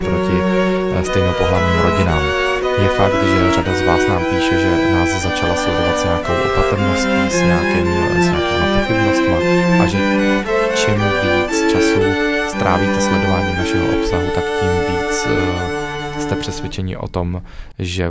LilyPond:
<<
  \new Staff \with { instrumentName = "violin" } { \time 4/4 \tempo 4 = 115 cis''2 dis''4 e''4 | fis''4 dis''4 e''4 fis''4 | g''1 | e''4 f''4 gis''4 a''4 |
g''2 a''4 g''8 fis''8 | e''8 fis''8 g''4 a''8 g''8 fis''4 | g''2. fis''4~ | fis''1 | }
  \new Staff \with { instrumentName = "violin" } { \time 4/4 ais'2 b'2 | cis''4 b'4. ais'8 b'4~ | b'2 d''2 | c''2.~ c''8. e''16 |
d''4 c''2 b'4 | c''4 d''4 a'2 | b'2 a'2~ | a'1 | }
  \new Staff \with { instrumentName = "viola" } { \time 4/4 fis'2. gis'4 | fis'2 e'4 fis'4 | e'2 d'2 | g'4 c'4 f'2~ |
f'4 e'4 f'8 e'8 d'4 | a'4 g'8 f'8 e'4 d'4~ | d'2 e'4 d'4~ | d'1 | }
  \new Staff \with { instrumentName = "cello" } { \time 4/4 fis2 b8 ais8 gis4 | ais4 b4 cis'4 dis'4 | e'2 b2 | c'8 ais8 gis8 g8 f8 g8 gis8 f8 |
ais8 g8 c'4 f4 g4 | a4 b4 cis'4 d'4 | g2 cis'4 d'4~ | d'2 d2 | }
>>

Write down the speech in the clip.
proti eh, stejnopohlavním rodinám. Je fakt, že řada z vás nám píše, že nás začala sledovat s nějakou opatrností, s, nějakým, s nějakýma pochybnostma a že čím víc času strávíte sledováním našeho obsahu, tak tím víc uh, jste přesvědčeni o tom, že